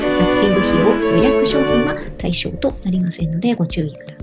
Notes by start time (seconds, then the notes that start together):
0.00 B3 D4 F#4 D5
0.51 G#3 B3 E4
0.99 A3 C#5
1.48 D3 F#4 D5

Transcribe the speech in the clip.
ラッピング費用、予約商品は対象となりませんのでご注意ください。